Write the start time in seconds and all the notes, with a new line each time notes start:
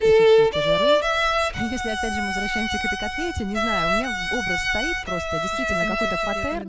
0.00 A4
0.52 D5
1.02 E5
1.53 F#5
3.54 E5
4.03 F#5
5.06 E5